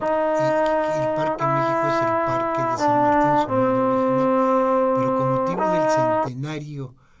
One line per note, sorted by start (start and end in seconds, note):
0.00 1.39 D#4
1.39 2.78 E4
2.78 3.47 D4
3.47 5.57 C4
5.58 6.28 D#4